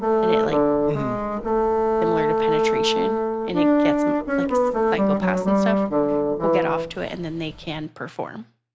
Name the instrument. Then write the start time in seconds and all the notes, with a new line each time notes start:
bassoon
0.00 A3
0.50 D3
0.93 G#3
1.43 A3
3.52 D4
4.26 C#4
4.48 B3
4.73 A3
4.96 G3
5.21 F#3
5.44 G3
5.89 D3
6.38 E3